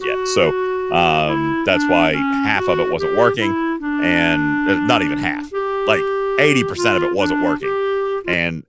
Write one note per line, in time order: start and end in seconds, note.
0.00 1.25 F#4
1.25 1.67 E4
1.69 2.10 D4
2.10 2.52 C#4
2.54 2.96 F#4
2.96 3.37 G4
3.37 3.79 E4
3.79 5.48 D4
5.51 6.75 G4
6.75 7.16 F4
7.16 7.58 D4
7.60 8.23 G4
8.24 8.33 F4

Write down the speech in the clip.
yet. So um, that's why half of it wasn't working, and uh, not even half. Like eighty percent of it wasn't working, and